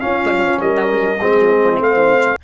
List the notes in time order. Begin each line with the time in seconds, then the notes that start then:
0.00 C#4 F4 F5
0.60 G3 A#4 D#5
1.19 G#3 C4 G#4
1.79 A3 C5 F5